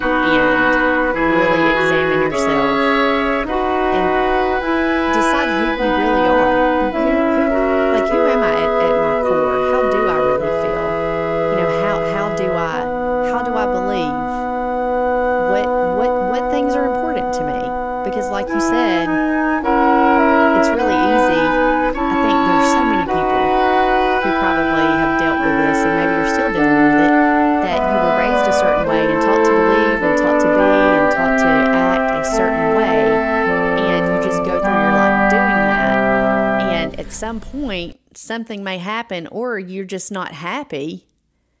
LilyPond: <<
  \new Staff \with { instrumentName = "flute" } { \time 4/4 \tempo 4 = 52 b'2 e''4 fis''4 | gis''4 fis''4 e''2 | dis''4 e''2 fis''4~ | fis''1 |
gis''4 fis''8 e''8 fis''8 gis''8 a''4 | fis''4 g''2 fis''4 | e''8 d''8 c''4 d''4 e''4~ | e''4 d''2 e''4 | }
  \new Staff \with { instrumentName = "oboe" } { \time 4/4 fis'4 gis'4 cis''4 b'4~ | b'2~ b'8 ais'8 b'4~ | b'1~ | b'1~ |
b'4 ais'4 b'4 cis''4 | b'2 a'2 | b'4 a'4. g'4. | a'2 g'2 | }
  \new Staff \with { instrumentName = "clarinet" } { \time 4/4 dis'4 e'8 fis'8 gis'4 fis'4 | e'4 dis'4 e'8 fis'8 gis'4 | fis'4 gis'2 dis'4~ | dis'1 |
e'8 dis'8 e'4 dis'4 e'4 | fis'4 e'2 d'4 | b4 e'4 d'4 c'4~ | c'2 b4 g4 | }
  \new Staff \with { instrumentName = "bassoon" } { \time 4/4 b4 e4 cis'4 dis'4 | e'4 b4 cis'4 b4~ | b4 e2 b4~ | b1 |
e'8 dis'8 cis'4 b4 cis'4 | dis'4 e'4 cis'4 d'4 | gis4 a4 b4 c'4 | a4 f4 g4 c4 | }
>>